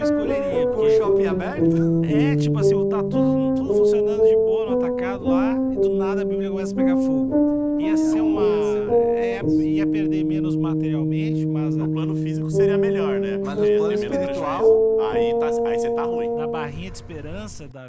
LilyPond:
\new Staff \with { instrumentName = "tuba" } { \time 4/4 \tempo 4 = 115 d'8 cis'8 b8 a8 g8 fis8 e4 | d4 g4 c'4 gis4 | a4 b4 c'4 g4~ | g4 c'4 d'4 dis'4 |
gis4 ais4 dis2~ | dis1 | g2 gis4 cis'4 | a4 ais2. | }